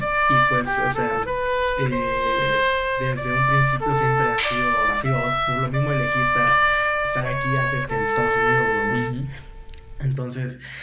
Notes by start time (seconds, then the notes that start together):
0.00 D5
0.65 G4
0.94 A4
1.25 B4
1.90 C5
3.16 D5
3.80 A4
4.42 D5
5.04 E5
5.73 D5
7.23 C#5
7.89 A4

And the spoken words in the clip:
Y pues, o sea, eh, desde un principio siempre ha sido, ha sido, por lo mismo elegí estar, estar aquí antes que en Estados Unidos, vos. Entonces,